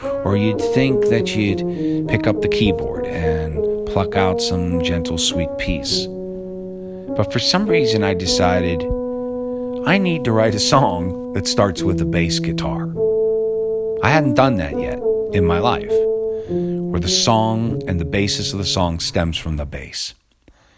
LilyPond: \new Staff \with { instrumentName = "tuba" } { \time 4/4 \tempo 4 = 102 cis'8 b8 ais8 gis8 fis8 f8 dis8 dis'8 | gis8 ais8 b8 ais8 gis4 ais4 | b4 cis'4 fis2 | cis'4 a4 b2~ |
b1 | e2 a2 | d'8 cis'8 b8 a8 gis4 a4 | f4 fis4 cis2 | }